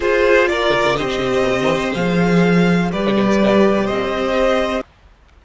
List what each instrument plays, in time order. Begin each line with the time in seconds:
0.00 viola F4, cello F4, violin G#4 C5
0.47 violin A#4 D5
0.96 cello C4, viola G4, violin C5 D#5
1.94 cello F3, viola G#4, violin F5
2.91 cello G3, viola G4, violin B4 D5
3.85 cello C4, violin C5 D#5